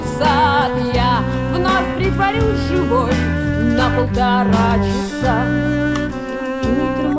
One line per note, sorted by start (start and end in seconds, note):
0.00 1.00 B3
1.00 2.02 C4
2.04 3.05 C#4
3.05 4.07 D4
4.08 5.09 G3
5.09 6.10 D4
6.10 7.11 C4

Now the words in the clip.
в сад, я вновь притворюсь живой на полтора часа. Утром